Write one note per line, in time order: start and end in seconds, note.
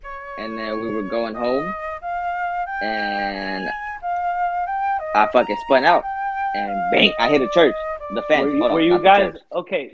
0.03 1.33 C#5
1.33 1.99 D#5
2.01 2.65 F5
2.65 3.32 G5
3.33 3.99 G#5
4.01 4.66 F5
4.66 4.98 G5
4.98 5.32 D#5
5.35 6.01 A#5
6.02 6.67 G5
6.67 7.00 F5
7.03 7.33 D#5
7.33 7.64 D5
7.64 7.98 D#5
7.99 9.32 D5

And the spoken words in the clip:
and then we were going home, and I fucking spun out, and bang! I hit a church. The fence. Were you, Hold on, were you guys okay?